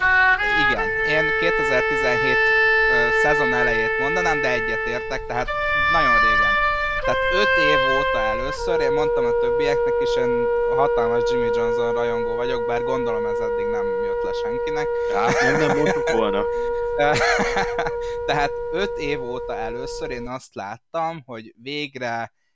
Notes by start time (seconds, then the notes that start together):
0.00 F#4
0.37 G#4
0.76 A4
5.47 D5
7.02 C5
8.57 A#4